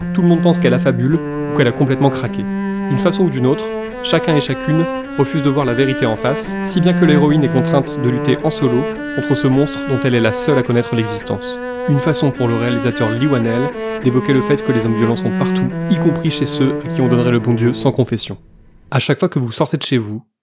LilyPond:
\new Staff \with { instrumentName = "cello" } { \time 4/4 \tempo 4 = 107 f2 d4 c4 | g2 a4 b4 | c'4 cis'4 d'4 a8 g8 | f4 e4 d4 a4 |
d'4 cis'4 b4 ais4 | b2 cis'4 d'8 cis'8 | b8 a8 gis4 a8 gis8 fis4 | e4 d4 e4 a,4 | }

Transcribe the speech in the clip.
Tout le monde pense qu'elle affabule ou qu'elle a complètement craqué. D'une façon ou d'une autre, chacun et chacune refuse de voir la vérité en face, si bien que l'héroïne est contrainte de lutter en solo contre ce monstre dont elle est la seule à connaître l'existence. Une façon pour le réalisateur Lee Wanell d'évoquer le fait que les hommes violents sont partout, y compris chez ceux à qui on donnerait le bon Dieu sans confession. À chaque fois que vous sortez de chez vous,